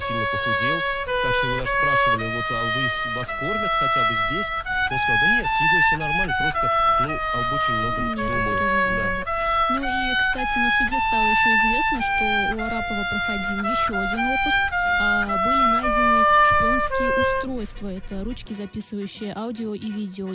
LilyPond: \new Staff \with { instrumentName = "oboe" } { \time 4/4 \tempo 4 = 110 cis''2 b'4 cis''4 | dis''2 e''2~ | e''8 fis''8 gis''4 a''4 gis''8 fis''8 | e''4 dis''2 cis''4~ |
cis''4 e''4 fis''4 gis''4 | a''2 g''4 f''4~ | f''4 e''8 f''8 g''4 f''4 | e''4 d''2 c''4 | }